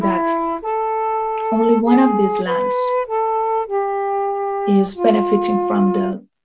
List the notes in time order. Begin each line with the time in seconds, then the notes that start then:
0.00 E4
0.62 A4
1.83 G#4
2.45 B4
3.06 A4
3.66 G4
4.93 F4